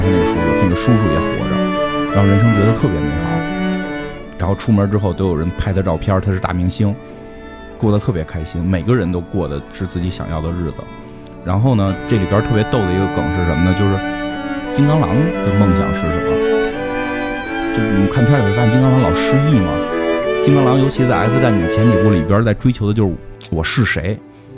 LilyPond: <<
  \new Staff \with { instrumentName = "violin" } { \time 4/4 \tempo 4 = 86 a'8 b'8 cis''4 d''4 e''4 | fis''2 e''2~ | e''1~ | e''1~ |
e''4 fis''2.~ | fis''2 e''4. fis''8 | g''2 fis''4 e''4 | d''2 e''4 cis''4 | }
  \new Staff \with { instrumentName = "violin" } { \time 4/4 e'4 a'2.~ | a'1~ | a'1~ | a'1~ |
a'1~ | a'4 b'2 a'4 | b'4 a'2.~ | a'8 gis'8 a'4 b'4 a'4 | }
  \new Staff \with { instrumentName = "viola" } { \time 4/4 cis'8 d'8 e'4 d'4. cis'8 | d'2 cis'2~ | cis'1~ | cis'1~ |
cis'4 d'2.~ | d'2. cis'4 | d'4 e'4 d'4 cis'4 | d'8 e'8 fis'4 e'2 | }
  \new Staff \with { instrumentName = "cello" } { \time 4/4 a,4 a8 gis8 fis8 d8 a8 a,8 | d8 e8 fis8 d8 a2~ | a1~ | a1~ |
a4 d2. | d'8 cis'8 b8 a8 g4 a4 | b4 cis'4 d'4 a4 | b4 a4 gis4 a4 | }
>>